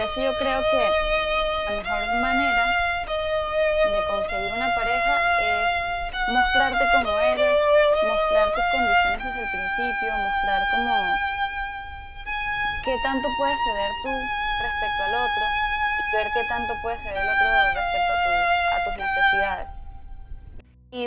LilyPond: \new Staff \with { instrumentName = "violin" } { \time 4/4 \tempo 4 = 98 dis''2. f''4~ | f''4 dis''2 f''4~ | f''2 fis''4 f''8 dis''8 | d''4 dis''4 f''4 g''4~ |
g''1 | gis''4 ais''2 gis''4~ | gis''1 | g''4 f''2 g''4 | }